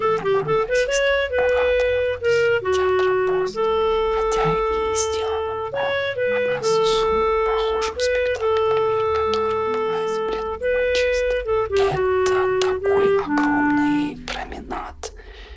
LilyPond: \new Staff \with { instrumentName = "clarinet" } { \time 4/4 \tempo 4 = 136 a'8 g'8 a'8 b'8 cis''4 b'4~ | b'4 ais'4 fis'2 | a'1~ | a'4 cis''4 b'4 a'4~ |
a'2 b'4 a'4~ | a'1 | b'2 a'8 g'8 fis'4~ | fis'4 g'4 d'2 | }